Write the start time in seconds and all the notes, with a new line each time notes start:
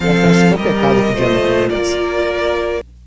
0.00 F3 C4 A4 F5
0.55 G3 G4 A#4 D#5
1.12 A3 F4 C5
1.69 A#3 A#4 D5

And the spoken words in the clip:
Confesso o meu pecado aqui diante da congregação.